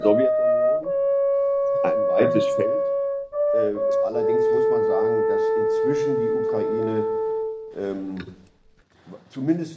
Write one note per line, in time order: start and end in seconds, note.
0.00 0.82 D#5
0.83 3.29 C#5
3.31 3.72 D5
3.73 4.11 C#5
4.11 7.81 A4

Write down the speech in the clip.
Sowjetunion. Ein weites Feld. Äh, allerdings muss man sagen, dass inzwischen die Ukraine, ähm, zumindest